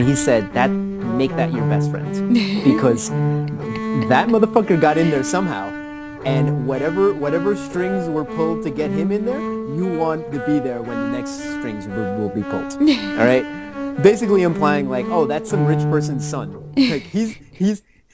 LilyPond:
\new Staff \with { instrumentName = "double bass" } { \time 4/4 \tempo 4 = 116 d'4 g4 fis8 e8 d4 | g4 a4 d4 a4~ | a4 d'2. | d4 d'4 cis'4 b4 |
a4 g4 a4 ais4 | b4 cis'4 d'4 b4 | cis'4 d'4. cis'8 b8 a8 | g4 a4 d2 | }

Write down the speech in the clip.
he said that make that your best friend because that motherfucker got in there somehow and whatever whatever strings were pulled to get him in there you want to be there when the next strings will, will be pulled all right basically implying like oh that's some rich person's son like he's he's